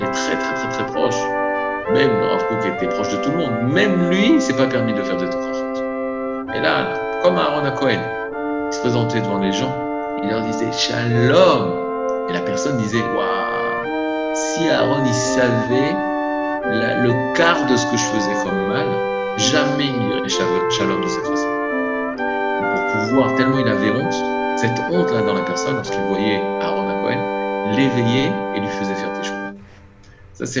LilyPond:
<<
  \new Staff \with { instrumentName = "trumpet" } { \time 4/4 \tempo 4 = 65 c''4 d''4 f''2 | e''2. g''4~ | g''4 f''2.~ | f''2 d''4 g''4 |
a''2 g''8 a''4. | g''2 c''4 d''4 | g''8 f''8 e''8 d''8 g''4 fis''4 | g''1 | }
  \new Staff \with { instrumentName = "horn" } { \time 4/4 g'2 c''4 d''4 | c''2. a'4~ | a'1 | c''2 ais'2 |
dis''4 d''2~ d''8 c''8 | b'4 c''8 b'8 a'2 | g'2. a'4 | b'1 | }
  \new Staff \with { instrumentName = "trombone" } { \time 4/4 e'4 d'4 a'4 g'4~ | g'2. e'4~ | e'4 d'2. | c'2 f'4 dis'4 |
g'4 fis'4 g'4 fis'4 | g'2 a'8 g'8 f'8 e'8 | d'4 c'4 d'4 c'4 | d'1 | }
  \new Staff \with { instrumentName = "tuba" } { \time 4/4 c'4 b4 a4 b4 | c'2. cis'4~ | cis'4 d'2. | a2 ais4 dis'4 |
d'8 c'8 d'4 b8 c'8 d'4 | g4 c'4 f'8 e'8 d'8 c'8 | b4 c'4 b4 a4 | g1 | }
>>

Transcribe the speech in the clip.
est très, très, très, très proche, même le Rav Kook était proche de tout le monde, même lui, s'est pas permis de faire des torachot. Et là, comme Aaron à Cohen, il se présentait devant les gens, il leur disait Shalom. Et la personne disait Waouh, si Aaron il savait le quart de ce que je faisais comme mal, jamais il dirait Shalom de cette façon. Et pour pouvoir, tellement il avait honte, cette honte-là dans la personne, lorsqu'il voyait Aaron à Cohen, l'éveillait et lui faisait faire tes choix. Ça, c'est